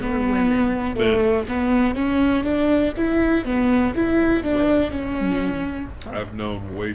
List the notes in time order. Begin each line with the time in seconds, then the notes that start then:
0.00 B3
0.96 A3
1.48 B3
1.94 C#4
2.43 D4
2.96 E4
3.45 B3
3.95 E4
4.43 D4
4.90 C#4